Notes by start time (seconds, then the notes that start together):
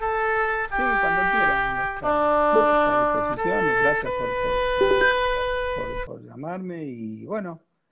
0.00 A4
0.70 G4
2.02 D4
3.36 A4
4.04 B4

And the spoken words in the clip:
Sí, cuando quiera, uno está, está a disposición. Gracias por, por, por, por, por llamarme y bueno,